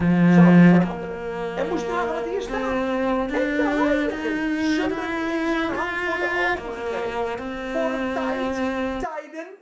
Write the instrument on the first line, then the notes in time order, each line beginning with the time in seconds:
cello
0.00 F3
0.83 A#3
2.48 C4
3.29 D4
4.09 D#4
4.90 E4
5.75 F4
6.57 A#3
7.38 C4